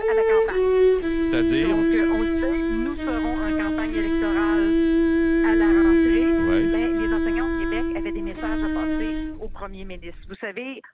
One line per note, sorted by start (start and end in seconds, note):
0.00 0.49 A4
0.50 0.99 F#4
1.01 2.96 E4
2.96 3.92 D#4
3.92 8.35 E4
8.35 9.34 D#4